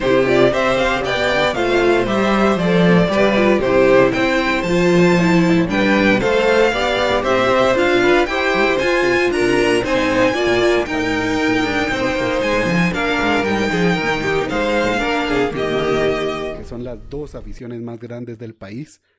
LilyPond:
<<
  \new Staff \with { instrumentName = "violin" } { \time 4/4 \tempo 4 = 116 c''8 d''8 e''8 f''8 g''4 f''4 | e''4 d''2 c''4 | g''4 a''2 g''4 | f''2 e''4 f''4 |
g''4 gis''4 ais''4 gis''4~ | gis''4 g''2. | gis''4 f''4 g''2 | f''2 dis''2 | }
  \new Staff \with { instrumentName = "violin" } { \time 4/4 g'4 c''4 d''4 c''4~ | c''2 b'4 g'4 | c''2. b'4 | c''4 d''4 c''4. b'8 |
c''2 ais'4 c''4 | d''4 ais'2 c''4~ | c''4 ais'4. gis'8 ais'8 g'8 | c''4 ais'8 gis'8 g'2 | }
  \new Staff \with { instrumentName = "viola" } { \time 4/4 e'8 f'8 g'2 f'4 | g'4 a'4 g'8 f'8 e'4~ | e'4 f'4 e'4 d'4 | a'4 g'2 f'4 |
g'4 f'2 dis'4 | f'4 dis'2.~ | dis'4 d'4 dis'2~ | dis'4 d'4 ais2 | }
  \new Staff \with { instrumentName = "cello" } { \time 4/4 c4 c'4 b4 a4 | g4 f4 g4 c4 | c'4 f2 g4 | a4 b4 c'4 d'4 |
e'4 f'4 d'4 c'4 | ais4 dis'4. d'8 c'8 ais8 | gis8 f8 ais8 gis8 g8 f8 dis4 | gis4 ais4 dis2 | }
>>